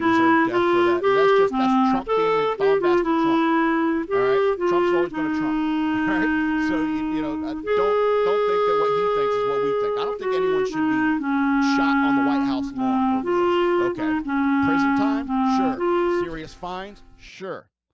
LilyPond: \new Staff \with { instrumentName = "clarinet" } { \time 4/4 \tempo 4 = 118 e'4 f'4 g'4 c'4 | a'4 g'8 f'8 e'2 | g'4 f'4 dis'2~ | dis'2. gis'4~ |
gis'1 | fis'4 dis'4 cis'2~ | cis'4 c'4 f'4. dis'8 | cis'2 c'4 f'4 | }